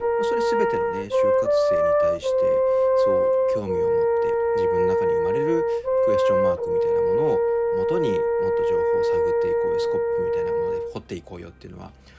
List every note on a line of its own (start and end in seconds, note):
0.00 1.07 A#4
1.10 1.44 C5
1.44 2.18 D5
2.22 3.66 C5
3.66 5.84 A#4
5.84 6.57 C5
6.58 10.97 A#4